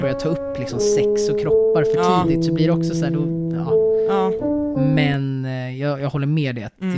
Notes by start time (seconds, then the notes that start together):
0.00 C#4
0.74 G#3
1.46 A3
2.21 E3
3.66 A3
4.40 D4
4.74 C4